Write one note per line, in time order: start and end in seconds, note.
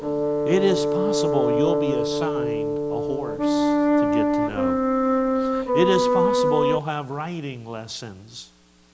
0.00 3.37 D3
3.37 4.50 D4
4.54 5.65 C4
5.65 6.78 B3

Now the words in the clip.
it is possible you'll be assigned a horse to get to know. It is possible you'll have riding lessons.